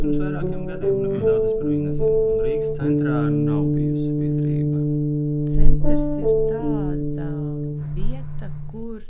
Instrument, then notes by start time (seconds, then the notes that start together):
tuba
0.00 D3
0.41 F#3
0.81 G3
1.20 A3
1.61 D3
1.98 A3
2.81 D3
5.83 D4
6.21 A3
6.59 D3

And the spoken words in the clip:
pirms vairākiem gadiem. Neko Mm. mm. daudz es par viņu nezinu. Un Rīgas centrā nav bijusi biedrība. Centrs ir tāda vieta, kur